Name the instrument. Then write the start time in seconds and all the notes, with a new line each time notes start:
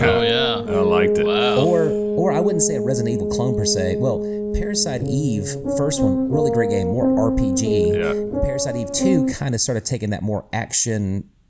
tuba
0.00 A#3
0.65 G#3
5.01 C#3
5.64 C#4
5.97 C4
6.32 A#3
7.00 C4
7.63 G#3
8.32 C#4
8.99 C4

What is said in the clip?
Oh yeah. I liked it. Wow. or or I wouldn't say a Resident Evil clone per se. Well, Parasite Eve, first one, really great game, more RPG. Yeah. Parasite Eve 2 kind of started taking that more action